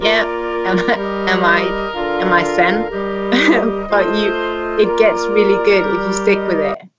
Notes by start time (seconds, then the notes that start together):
0.00 A#3 F4 A#4 D5
0.94 G3 G4
1.00 D#5
1.93 D3 F4 F5
2.89 G3 G4 D#5
3.89 A3 F4 C5
4.82 A#3 A#4 D5
5.79 G3 G4
6.32 D#5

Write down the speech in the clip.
yet? Am I am I am I zen? but you it gets really good if you stick with it.